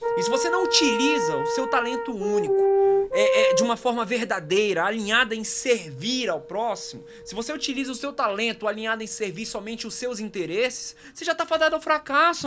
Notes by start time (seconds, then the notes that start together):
0.01 A#4
2.20 G#4
2.45 G4
3.10 C5
3.70 A#4